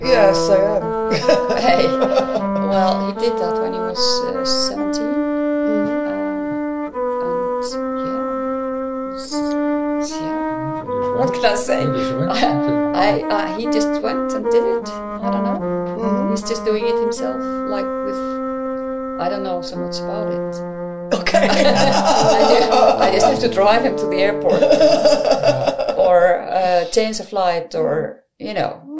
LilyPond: \new Staff \with { instrumentName = "bassoon" } { \time 4/4 \tempo 4 = 76 e4 a8 b8 c'4 g4 | a4 b8 c'8 d'2~ | d'8. b4 c'2 d'16~ | d'8. dis'4 b4 c'4 d'16~ |
d'8. dis'8 d'8 c'8 ais8 gis8 g8 f16~ | f16 g8 gis8 ais8 c'2~ c'16~ | c'4 f2 g4 | a4 a,4 d2 | }